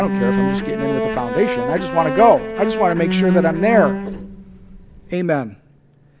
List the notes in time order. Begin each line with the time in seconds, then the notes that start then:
0.00 G3
0.60 A3
1.18 B3
1.78 C4
2.37 A3
2.96 F#3
3.54 G3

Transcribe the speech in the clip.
don't care if I'm just getting in with the foundation. I just want to go. I just want to make sure that I'm there. Amen.